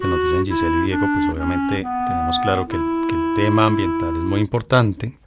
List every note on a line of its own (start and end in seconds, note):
0.00 0.45 F#4
0.47 0.88 E4
0.88 1.33 D4
1.35 1.80 C#4
1.80 2.67 B3
2.67 4.46 E4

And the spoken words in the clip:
que nos dicen Giselle y Diego, pues obviamente tenemos claro que el, que el tema ambiental es muy importante,